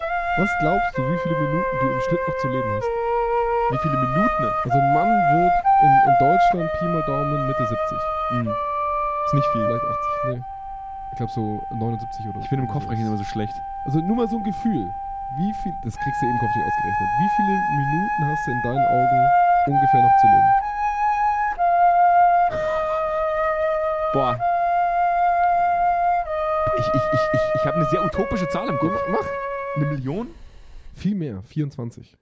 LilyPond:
\new Staff \with { instrumentName = "flute" } { \time 4/4 \tempo 4 = 64 f''4 c''2 ais'4 | dis''4 f''4 g''8 f''8 dis''4~ | dis''4 d''2 g''4~ | g''1~ |
g''4 gis''2. | f''4 g''4 gis''4 f''4 | dis''2 f''2 | dis''2 cis''2 | }